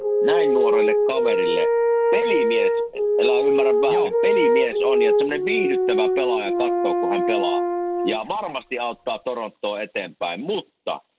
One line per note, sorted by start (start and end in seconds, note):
0.00 1.13 G#4
1.13 2.90 A#4
2.95 4.10 G#4
4.10 4.69 A#4
4.71 5.30 G#4
5.30 6.44 F#4
6.44 8.21 F4